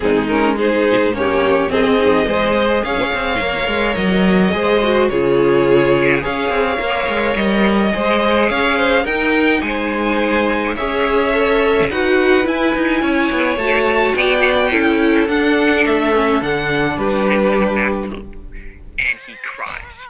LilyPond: <<
  \new Staff \with { instrumentName = "violin" } { \time 4/4 \tempo 4 = 106 gis'8 ais'8 c''4 cis''4 dis''4~ | dis''4 f''2 dis''4~ | dis''4 cis''2 f''4~ | f''4 dis''2 f''4 |
g''4 gis''2 e''4~ | e''4 fis''4 gis''2 | a''4 g''2 fis''4 | e''4 fis''4 b'2 | }
  \new Staff \with { instrumentName = "violin" } { \time 4/4 dis'4 gis'4 g'4 gis'4 | c''4 cis''2. | c''4 gis'2 cis''4~ | cis''2 c''4 cis''8 c''8 |
ais'4 c''2 cis''4~ | cis''4 b'2 cis''4~ | cis''4 d''4 a'2~ | a'2 g'2 | }
  \new Staff \with { instrumentName = "viola" } { \time 4/4 c'8 cis'8 dis'4 cis'4 c'8 dis'8 | gis'2 ais'2 | gis'8 fis'8 f'2 gis'4 | ais'2 gis'2 |
dis'2. gis'4 | a'4 fis'4 e'2 | fis'2 e'4 d'4~ | d'8 cis'8 d'2. | }
  \new Staff \with { instrumentName = "cello" } { \time 4/4 gis2 ais4 c'4 | gis4 cis'8 c'8 ais8 gis8 fis4 | gis4 cis2 cis'8 c'8 | ais8 gis8 g4 gis4 cis'4 |
dis'4 gis2 cis'4~ | cis'4 dis'4 e'8 dis'8 cis'8 b8 | a4 b4 cis'4 d'4 | a4 d4 g2 | }
>>